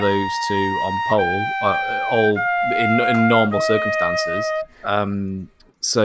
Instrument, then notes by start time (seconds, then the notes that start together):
trumpet
0.00 A#5
1.18 G5
2.35 F5
3.51 D#5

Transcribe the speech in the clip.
those two on pole, uh, all in, in normal circumstances. Um, so